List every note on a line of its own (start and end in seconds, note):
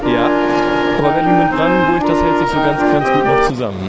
0.00 1.00 D4
0.00 1.01 F4
0.00 1.51 A#4
0.00 1.02 G#5
1.01 1.24 D#4
1.01 2.01 D#4
1.01 1.52 G5
1.24 1.49 D4
1.50 1.97 C4
1.50 2.01 C5
1.50 2.02 G#5
1.97 2.47 D4
1.97 2.48 F4
1.97 2.52 A#5
2.03 2.99 A#4
2.48 2.73 D#4
2.48 2.76 D#4
2.55 3.50 G5
2.77 3.02 D4
2.77 3.00 F4
2.99 3.26 C4
2.99 3.50 G4
2.99 3.24 D#5
3.24 3.50 A#3
3.24 3.49 D5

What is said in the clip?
Ja. Aber Berlin und Brandenburg, das hält sich so ganz, ganz gut noch zusammen.